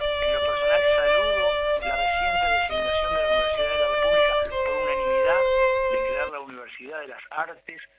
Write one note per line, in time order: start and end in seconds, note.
0.00 1.79 D5
1.82 2.69 F5
2.69 3.56 D#5
3.56 4.45 D5
4.51 6.29 C5